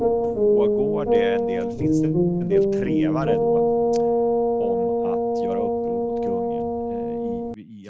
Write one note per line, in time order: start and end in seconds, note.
0.00 0.35 A#3
0.35 1.05 G#3
1.05 1.78 A#3
1.79 2.13 D#3
2.13 2.49 F3
2.49 2.85 G3
2.85 3.21 D#3
3.24 7.54 A#3